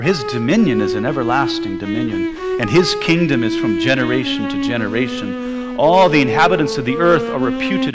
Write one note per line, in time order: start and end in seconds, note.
0.02 0.55 G#4
0.55 1.06 F#4
1.06 1.82 E4
1.82 2.08 D#4
2.09 2.36 E4
2.37 2.60 F#4
2.60 3.13 G#4
3.16 3.94 E4
3.94 4.21 D#4
4.21 4.73 C#4
4.75 5.80 B3
5.80 6.85 A3
6.87 7.37 A#3
7.37 7.89 C4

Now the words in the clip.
his dominion is an everlasting dominion, and his kingdom is from generation to generation. All the inhabitants of the earth are reputed